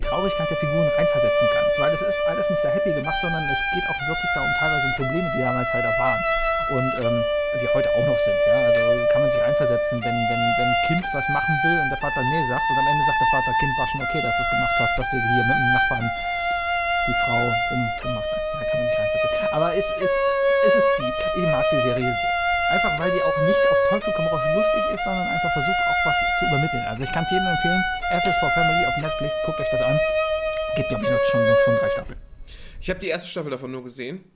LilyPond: \new Staff \with { instrumentName = "violin" } { \time 4/4 \tempo 4 = 60 d''2. g''4 | f''4 e''2 d''4~ | d''2 f''4 g''4 | a''2 f''4 g''4 |
f''2 dis''2 | cis''4 dis''4 f''4 cis''4 | dis''4 f''2 fis''4 | f''4 dis''2 cis''4 | }